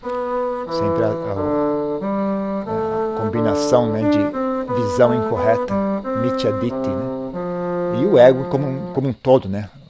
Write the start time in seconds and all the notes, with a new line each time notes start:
0.02 B3
0.66 E3
1.35 D3
2.00 G3
2.65 A3
3.32 D3
3.99 D4
4.32 C4
4.66 B3
5.02 A3
5.33 B3
5.68 G3
6.03 C4
6.67 C3
7.32 F3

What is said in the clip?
Sempre a, a, é, a combinação né, de visão incorreta, mityaditi, né? E o ego como um, como um todo, né?